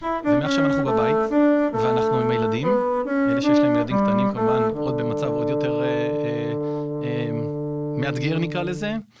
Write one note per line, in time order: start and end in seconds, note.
0.01 0.23 E4
0.23 0.42 D4
0.42 0.85 C#4
0.85 1.28 A3
1.29 1.72 D4
1.72 2.58 A3
2.62 3.05 B3
3.05 3.42 C#4
3.42 3.85 D4
3.90 4.33 G3
4.35 4.71 A3
4.71 9.02 D3